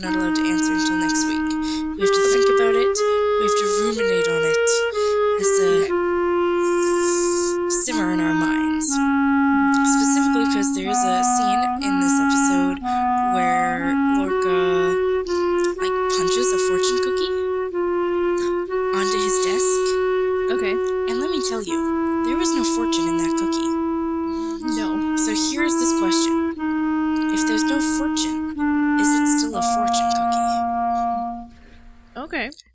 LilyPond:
\new Staff \with { instrumentName = "clarinet" } { \time 4/4 \tempo 4 = 61 dis'2 g'4 gis'4 | ais'4 gis'8 g'8 f'2 | dis'4 cis'2 b4 | cis'4 b4 cis'8 fis'4 f'8 |
fis'2 f'4 fis'4~ | fis'2 e'2~ | e'4 dis'4 e'4 dis'4~ | dis'4 d'4 ais2 | }